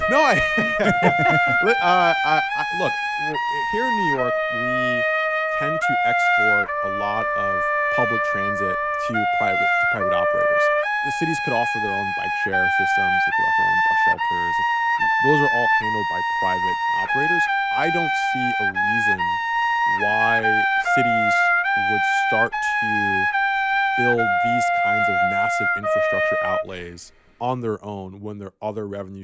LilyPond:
\new Staff \with { instrumentName = "trumpet" } { \time 4/4 \tempo 4 = 72 dis''4 f''4 g''4 gis''4 | ais''4 dis''2 f''4 | d''2. f''4 | d''4 gis''2 g''4 |
a''4 ais''4 a''4 ais''4~ | ais''8 gis''8 g''4. gis''8 ais''4 | gis''8 g''8 f''4 g''4 gis''4 | g''4 f''2 dis''4 | }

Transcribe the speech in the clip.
No, I, uh, I, I look well, here in New York. We tend to export a lot of public transit to private to private operators. The cities could offer their own bike share systems. They could offer their own bus shelters. Those are all handled by private operators. I don't see a reason why cities would start to build these kinds of massive infrastructure outlays on their own when there are other revenue